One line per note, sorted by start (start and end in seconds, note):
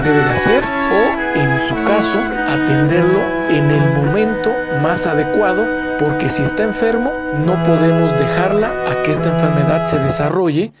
0.00 0.58 D4
0.00 0.57 F#4
0.00 0.33 A4
0.00 0.29 F#5
0.29 0.61 B4
0.29 0.58 G#5
0.59 1.17 C#4
0.59 2.31 E4
0.59 1.17 C#5
0.59 1.15 A5
1.15 1.73 B3
1.15 1.74 G#4
1.15 1.72 G#5
1.73 2.30 A3
1.73 2.29 C#5
1.73 2.88 F#5
2.29 2.88 B3
2.29 2.87 D#4
2.29 10.29 B4
2.87 3.15 E3
2.87 4.02 E4
2.87 4.03 G#5
3.15 3.43 F#3
3.44 3.73 G#3
3.74 4.03 E3
4.04 7.44 B3
4.04 7.43 D#4
4.04 7.46 F#5
7.43 8.59 E3
7.43 8.57 G#4
7.43 8.60 E5
8.57 9.14 B3
8.57 9.14 F#4
8.57 9.18 D#5
9.14 10.28 E3
9.14 10.29 G#4
9.14 10.29 E5